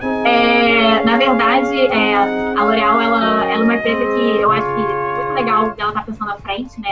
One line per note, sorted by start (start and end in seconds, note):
0.00 0.65 C4
0.00 0.65 D#4
0.00 3.20 G#4
0.00 0.64 G#5
0.66 1.93 C#4
0.66 1.92 C#4
0.66 1.92 F5
1.92 2.58 C4
1.92 2.55 D#4
1.92 2.56 F#5
2.55 3.83 C#4
2.55 3.20 C#4
2.55 3.20 F5
3.20 3.83 F#3
3.20 3.83 A#4
3.20 4.48 D#5
3.83 4.47 G#3
3.83 4.48 C4
3.83 5.74 G#4
4.47 5.75 C#3
4.47 5.76 F4
4.47 5.77 C#5